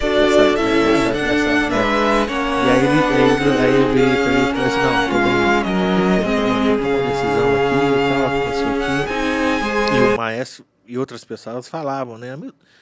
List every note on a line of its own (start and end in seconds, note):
0.00 0.58 D4
0.00 0.57 F#4
0.00 1.71 A4
0.00 0.55 D5
0.55 1.13 C#4
0.55 1.14 E4
0.55 1.12 E5
1.13 1.69 D4
1.13 2.28 D4
1.13 1.70 F#5
1.70 2.28 G#3
1.70 2.27 B4
1.70 2.26 E5
2.27 2.80 A#3
2.27 2.81 C#4
2.27 2.83 C#5
2.27 3.95 F#5
2.80 3.37 B3
2.80 3.38 D4
2.80 3.11 B4
3.12 3.40 A4
3.38 3.95 C4
3.38 3.96 D#4
3.38 4.52 G#4
3.95 6.23 C#4
3.95 4.55 C#4
3.95 4.52 F5
4.52 5.10 A#3
4.52 5.07 A#4
4.52 5.11 F#5
5.07 5.65 G#3
5.07 5.64 F4
5.07 5.63 F5
5.63 6.21 F#3
5.63 6.22 A#4
5.63 6.76 D#5
6.22 6.79 G#3
6.22 6.78 C4
6.22 9.61 G#4
6.78 8.47 C#3
6.78 9.04 C#4
6.78 8.79 F5
8.47 9.03 C#4
8.79 9.06 F#5
9.06 9.61 C4
9.06 9.61 D#4
9.06 10.16 G#5
9.61 10.16 G#3
9.61 10.16 G#4
9.61 10.16 C5